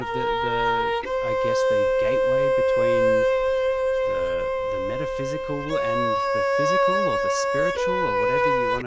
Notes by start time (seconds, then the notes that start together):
0.00 A#4
1.04 C5
5.69 C#5
7.76 B4